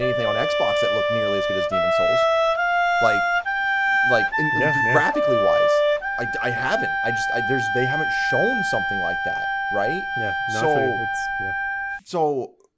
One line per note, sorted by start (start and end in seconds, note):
0.00 1.71 D5
1.71 2.56 E5
2.56 3.42 F5
3.44 4.30 G5
4.31 5.13 A5
5.13 5.98 D5
6.00 11.99 G5